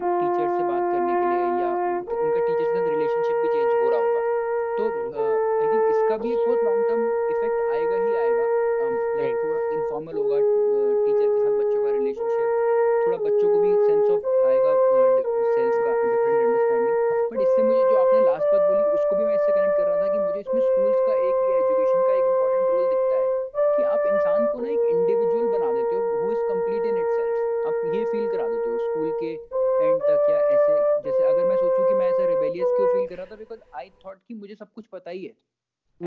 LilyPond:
\new Staff \with { instrumentName = "horn" } { \time 4/4 \tempo 4 = 58 f'2 ais'2~ | ais'4 a'4 ais'2~ | ais'4.~ ais'16 gis'2 ais'16~ | ais'8. gis'4 c''4 ais'4~ ais'16~ |
ais'8. c''4 d''2 c''16~ | c''2~ c''8. d''4 ais'16~ | ais'1~ | ais'8 c''8 d''4 c''4. b'8 | }